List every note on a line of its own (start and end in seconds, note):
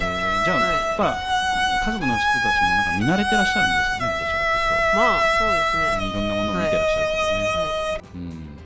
0.00 1.00 E5
1.02 2.00 F#5
2.00 3.00 G#5
3.00 4.00 F#5
4.00 5.98 E5
5.98 7.98 D#5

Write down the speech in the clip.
えーじゃあ、はい。やっぱ家族の人たちもなんか見慣れてらっしゃるんですかね？どちらかというと、まあそうですね。いろんなものを見てらっしゃるからね、はい。うん、